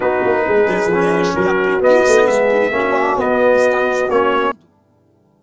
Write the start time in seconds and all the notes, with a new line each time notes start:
0.00 B3 D#4 F#4 B4
0.24 A#3
0.45 G#3 G#4
0.67 F#3
0.87 F3
0.94 C#4
1.35 F#3 F#4 A#4
1.80 B3 D#5
2.07 A3
2.27 G#3 G#4 E5
2.70 A#3 C#4 F#4
3.16 B3 D#5
4.09 A#3 C#4 C#5